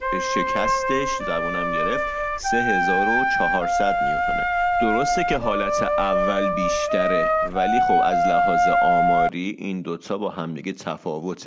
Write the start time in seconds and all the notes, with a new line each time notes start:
0.01 C5
1.19 D5
2.43 G5
3.59 F5
5.40 D5
6.87 D#5
7.53 F#5
8.09 F5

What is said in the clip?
شکستش زبونم گرفت 3400 نیوتونه. درسته که حالت اول بیشتره ولی خب از لحاظ آماری این دوتا با همدیگه تفاوت